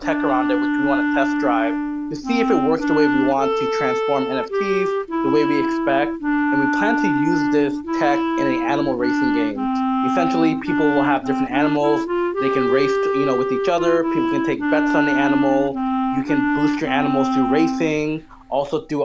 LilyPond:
\new Staff \with { instrumentName = "clarinet" } { \time 4/4 \tempo 4 = 107 d'1 | c'4 d'4 a'2 | g'4 e'2 d'4~ | d'2 e'2 |
d'4 c'2 d'4 | c'8 d'8 e'8 f'8 g'2~ | g'8 f'8 e'4 d'2 | c'4 d'4 c'2 | }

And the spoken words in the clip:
tech around it, which we want to test drive to see if it works the way we want to transform NFTs the way we expect. And we plan to use this tech in an animal racing game. Essentially, people will have different animals they can race, you know, with each other. People can take bets on the animal. You can boost your animals through racing, also through